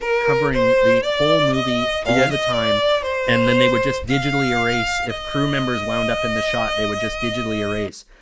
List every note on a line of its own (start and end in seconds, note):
0.00 0.51 A#4
0.53 1.02 C5
1.02 1.53 D5
1.53 2.04 D#5
2.05 2.30 F5
2.30 2.53 D#5
2.53 3.02 D5
3.02 4.04 C5
4.08 5.08 F5
5.08 7.88 D#5